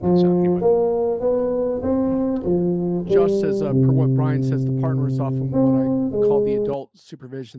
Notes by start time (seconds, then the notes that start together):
0.02 F3
0.60 A#3
1.20 B3
1.82 C4
2.44 F3
3.08 G3
3.69 C3
5.52 C4
6.11 G#3